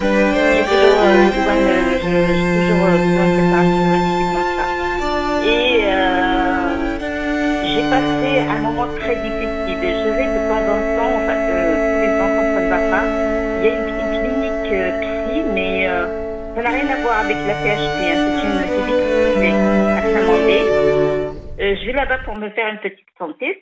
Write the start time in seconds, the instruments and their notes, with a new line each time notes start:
0.00 cello G3, viola D4, violin B4 G5
0.33 cello A3, violin C5
0.65 cello B3, viola G4, violin D5
0.99 cello G3, viola F4, violin B4
1.31 cello C4, viola E4, violin C5
2.01 cello F3, viola F4, violin A5
4.32 cello F4
4.99 cello D4, violin D5
5.65 cello C#4, viola E4, violin A4
6.66 violin G5
6.98 viola D4, cello D4, violin F#5
7.67 cello D3
9.00 cello A3, viola C#4, violin E5
16.65 viola D4, cello D4, violin F#5
17.33 cello D3
17.98 cello D4
18.35 cello C#4
18.67 cello B3, violin B4
19.02 cello A3
19.33 cello G3, violin E5
19.99 cello A3, viola C#4, violin A4
20.32 violin D5
20.65 cello D3, viola F#4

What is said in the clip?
J'ai toujours besoin de, j'ai toujours besoin d'être rassurée. Je suis comme ça. Et j'ai passé un moment très difficile. Je vais de temps en temps, enfin, tous les ans quand ça ne va pas, il y a une, clinique psy, mais ça n'a rien à voir avec la PHP. Hein. C'est une clinique privée à Saint-Mandé. Euh, je vais là-bas pour me faire une petite santé.